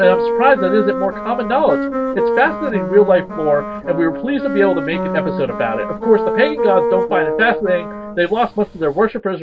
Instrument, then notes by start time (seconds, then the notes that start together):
bassoon
0.00 A#3
0.54 C4
1.09 G#3
1.65 C#4
1.90 C4
2.15 A#3
2.44 G#3
2.71 F#3
3.28 G#3
3.82 C#3
4.36 C#4
4.91 F#3
5.46 G#3
6.00 A3
6.56 A#3
7.08 D#3
7.63 G#3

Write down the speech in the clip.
and I'm surprised that isn't more common knowledge. It's fascinating real life lore, and we were pleased to be able to make an episode about it. Of course, the pagan gods don't find it fascinating. They've lost most of their worshippers,